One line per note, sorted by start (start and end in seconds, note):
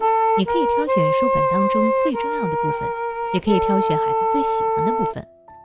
0.00 0.42 A4
0.45 0.86 A#4
0.86 2.12 C5
2.12 3.40 A#4
3.45 5.14 A4